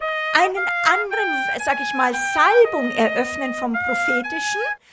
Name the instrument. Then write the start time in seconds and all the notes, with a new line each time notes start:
trumpet
0.00 D#5
0.55 F5
1.09 G5
1.58 G#5
2.12 G5
2.64 D#5
3.73 F5
4.23 G#5